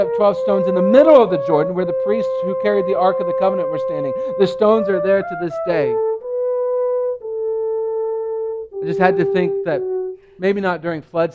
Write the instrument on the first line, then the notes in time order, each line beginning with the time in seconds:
horn
0.00 A#4
0.26 C5
1.24 C#5
1.76 C5
4.72 D5
5.20 F5
5.49 E5
5.70 A4
6.21 B4
7.21 A4
8.71 G4
9.68 F#4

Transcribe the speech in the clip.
up 12 stones in the middle of the Jordan where the priests who carried the ark of the covenant were standing. The stones are there to this day. I just had to think that maybe not during flood